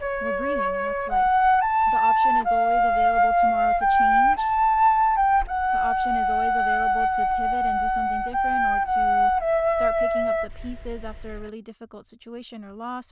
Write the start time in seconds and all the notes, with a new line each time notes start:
0.00 C#5
1.09 F#5
1.60 A5
2.44 F5
3.80 G5
4.36 A5
5.16 G5
5.47 F#5
8.31 G5
8.85 F#5
9.39 E5